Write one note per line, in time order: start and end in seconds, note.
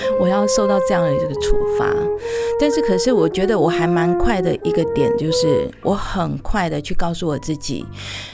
0.00 1.31 C5
1.31 2.18 G#4
2.21 3.08 A#4
3.08 3.30 G#4
3.31 3.51 F#4
3.51 4.34 F4
4.34 4.56 F#4
4.61 4.80 G#4
4.80 5.24 A#4
5.27 5.71 B4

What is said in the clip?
我要受到这样的这个处罚。但是，可是我觉得我还蛮快的一个点，就是我很快的去告诉我自己，